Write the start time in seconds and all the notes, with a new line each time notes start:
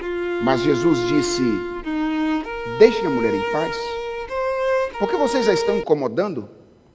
0.00 F4
1.83 D#4
2.44 A#4
4.29 C5
4.93 A#4